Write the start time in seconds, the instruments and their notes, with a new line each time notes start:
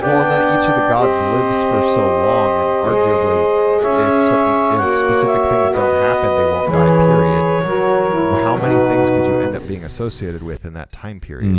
0.00 double bass B3, saxophone D4 D5, clarinet G5
0.95 double bass C4, saxophone G4 C5, clarinet D#5
2.87 double bass G#3, saxophone G#4
3.81 double bass C#4, saxophone C#5, clarinet E5
4.76 double bass A#3, saxophone F#4, clarinet F#5
5.26 clarinet E5
5.72 double bass B3, saxophone B4, clarinet D#5
6.67 double bass E3, saxophone G#4, clarinet C#5
7.63 double bass F#3, saxophone F#4 A#4
8.10 saxophone E4
8.58 double bass B2, saxophone D#4 F#4, clarinet B4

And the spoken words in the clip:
Well, and then each of the gods lives for so long, and arguably, if something, if specific things don't happen, they won't die. Period. How many things could you end up being associated with in that time period?